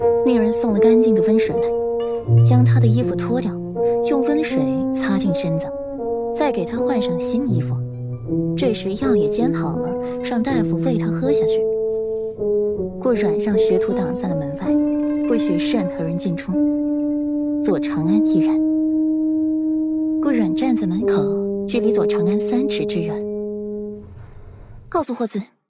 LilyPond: \new Staff \with { instrumentName = "tuba" } { \time 4/4 \tempo 4 = 80 ais4 a4 ais4 ais,4 | f4 ais4 c'4 cis'4 | ais4 b4 b,4 e8 fis8 | gis8 e8 b4 e4 a4~ |
a8 gis8 fis8 gis8 a8 b8 cis'8 d'8~ | d'4 cis'4 d'2 | dis'1 | g4 gis2. | }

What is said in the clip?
命人送了干净的温水来，将她的衣服脱掉，用温水擦净身子，再给她换上新衣服。这时药也煎好了，让大夫喂她喝下去。顾阮让学徒挡在了门外，不许任何人进出。左长安一人。顾阮站在门口，距离左长安三尺之远，告诉霍尊，